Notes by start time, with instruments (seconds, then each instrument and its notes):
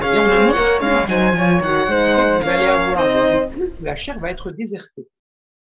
0.00 cello C#4, horn G#4, flute C#5, violin F5
0.28 cello C4
0.52 horn A#4, violin F#5
0.58 cello A#3
0.79 cello G#3, horn C#4, violin F5
1.07 cello F#3, horn D#4, flute C5, violin G#5
1.33 cello F3, horn F4, flute C#5
1.60 cello D#3, horn F#4, violin F#5
1.87 cello G#3, horn D#4, flute C5
2.41 cello A#3, horn C#4, flute C#5, violin F5
2.94 cello C4, horn D#4, flute C5, violin D#5